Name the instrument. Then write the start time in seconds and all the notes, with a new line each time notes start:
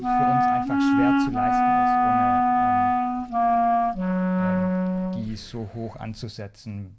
clarinet
0.00 B3
0.65 C#4
1.31 B3
3.29 A#3
3.94 F#3